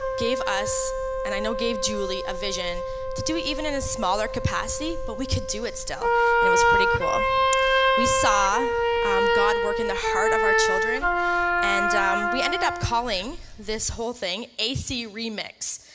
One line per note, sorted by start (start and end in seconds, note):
0.00 6.00 C5
6.00 6.99 A#4
6.99 8.49 C5
8.52 10.02 A#4
10.02 11.00 A4
11.00 13.00 F4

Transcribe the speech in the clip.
gave us, and I know gave Julie, a vision to do it even in a smaller capacity, but we could do it still. And it was pretty cool. We saw um, God work in the heart of our children, and um, we ended up calling this whole thing AC Remix.